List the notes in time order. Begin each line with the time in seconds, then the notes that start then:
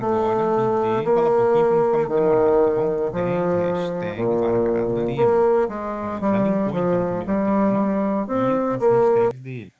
0.00 A3
1.04 A#3
2.08 D#3
3.12 F3
4.15 A#2
5.16 A#3
5.68 G#3
6.20 G3
6.72 F3
7.26 G3
8.27 C4
8.79 A#3